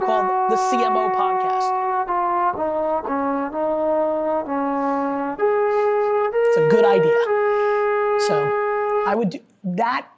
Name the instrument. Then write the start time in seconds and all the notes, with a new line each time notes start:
trombone
0.00 F#4
2.07 F4
2.56 D#4
3.07 C#4
3.51 D#4
4.45 C#4
5.38 G#4
6.32 A#4
7.26 G#4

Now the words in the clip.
called the CMO Podcast. It's a good idea. So I would do that.